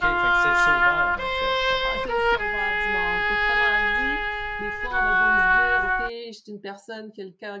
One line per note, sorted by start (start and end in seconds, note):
0.00 1.17 F4
1.17 2.07 C5
2.08 2.38 A#4
2.38 4.90 G#4
4.91 6.09 F#4